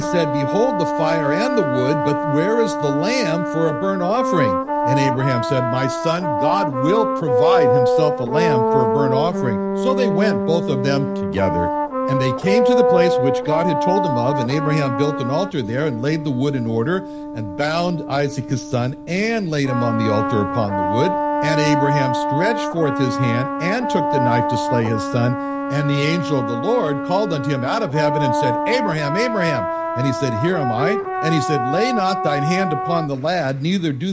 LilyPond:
\new Staff \with { instrumentName = "trombone" } { \time 4/4 \tempo 4 = 58 d'1 | c'8 d'8 e'4 d'8 c'8 b4 | a4 g2 d'8 c'8 | b4 d'4 cis'4 d'4~ |
d'2. cis'4 | d'2 cis'4 d'4 | cis'2. d'4 | e'4. fis'16 g'16 fis'2 | }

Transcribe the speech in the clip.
said, Behold the fire and the wood, but where is the lamb for a burnt offering? And Abraham said, My son, God will provide himself a lamb for a burnt offering. So they went, both of them together. And they came to the place which God had told them of, and Abraham built an altar there and laid the wood in order and bound Isaac his son and laid him on the altar upon the wood. And Abraham stretched forth his hand and took the knife to slay his son. And the angel of the Lord called unto him out of heaven and said, Abraham, Abraham. And he said, Here am I. And he said, Lay not thine hand upon the lad, neither do